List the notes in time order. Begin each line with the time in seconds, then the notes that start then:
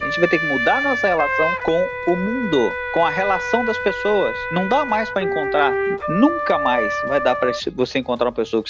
0.00 D5
1.18 C5
1.60 B4
5.20 G4
6.01 D5